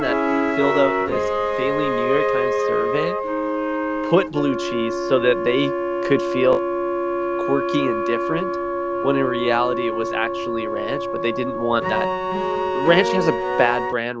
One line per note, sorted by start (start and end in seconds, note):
0.00 1.07 C#4
0.00 0.57 E4
0.00 0.56 G#4
0.00 1.07 E5
0.56 1.11 F#4
0.56 1.08 A#4
1.08 4.29 G#3
1.08 3.23 G#4
1.08 4.29 C5
1.08 3.23 D#5
3.23 4.31 D#4
3.23 11.80 G#5
4.29 11.79 C#4
4.29 11.81 F4
4.29 13.93 C#5
11.81 12.34 F#3
11.81 13.93 F#4
11.81 13.93 A#5
12.34 12.87 G#3
12.88 13.40 A#3
13.40 13.93 B3